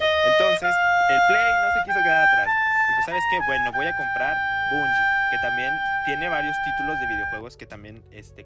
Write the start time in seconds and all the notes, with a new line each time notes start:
0.00 D#5
0.61 F5
1.87 G5
2.45 A5
3.10 A#5
3.39 G#5
3.72 G5